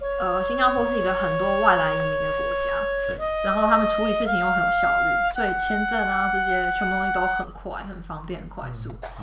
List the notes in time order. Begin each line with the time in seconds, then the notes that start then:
0.00 C#5
3.18 D#5
4.25 F5
5.34 F#5